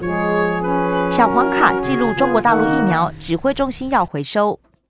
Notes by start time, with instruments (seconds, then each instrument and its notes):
0.00 tuba F3, saxophone G#3 G#4, oboe C#5
0.61 saxophone C#4, oboe B4
1.20 tuba F#3, saxophone F#4, oboe A#4
1.81 tuba C#3, oboe G#4
2.13 saxophone B3 F4
2.42 tuba D#3, saxophone A#3 D#4, oboe F#4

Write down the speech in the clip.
小黄卡记录中国大陆疫苗指挥中心要回收。